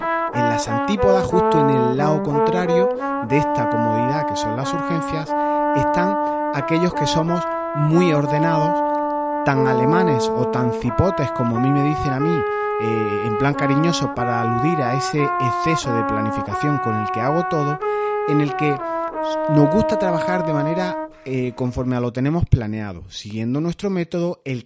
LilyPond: \new Staff \with { instrumentName = "trombone" } { \time 4/4 \tempo 4 = 91 e'8 d'8 cis'8 b8 a4 g8 a8 | b8 cis'8 d'2 cis'4 | d'2 e'8 d'8 e'4 | cis'8 d'2 a4.~ |
a8 e'4 fis'4 gis'4.~ | gis'8 cis'4 fis'4. f'4 | cis'4 fis'2 gis'4 | fis'8 e'8 dis'2. | }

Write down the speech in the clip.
En las antípodas, justo en el lado contrario de esta comodidad que son las urgencias, están aquellos que somos muy ordenados, tan alemanes o tan cipotes como a mí me dicen a mí, eh, en plan cariñoso para aludir a ese exceso de planificación con el que hago todo, en el que nos gusta trabajar de manera eh, conforme a lo tenemos planeado, siguiendo nuestro método, el